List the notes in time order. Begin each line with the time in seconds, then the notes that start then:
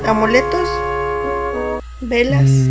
0.00 C#3 F4 G#4 C#5
1.23 C#4
1.53 B3 D#4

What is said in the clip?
¿Amuletos? ¿Velas?